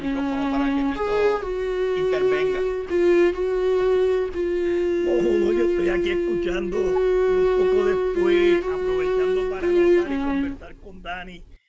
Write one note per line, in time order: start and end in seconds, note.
0.00 0.95 C#4
0.95 1.42 G#4
1.42 2.86 F#4
2.89 3.33 F4
3.33 4.29 F#4
4.34 6.72 F4
6.72 8.15 F#4
8.15 8.62 F4
8.62 9.58 F#4
9.61 10.05 F4
10.05 10.53 C#4